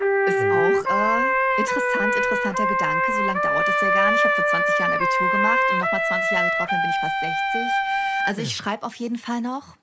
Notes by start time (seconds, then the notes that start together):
0.00 G4
0.85 C5
1.67 B4
2.53 C5
3.34 D5
5.00 C5
5.82 E5
6.67 G5